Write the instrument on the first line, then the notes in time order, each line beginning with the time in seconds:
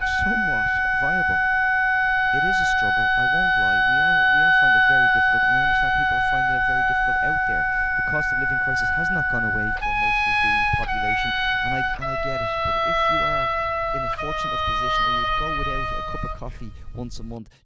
oboe
0.00 F#5
9.81 G#5
10.87 F#5
12.00 E5
14.17 D#5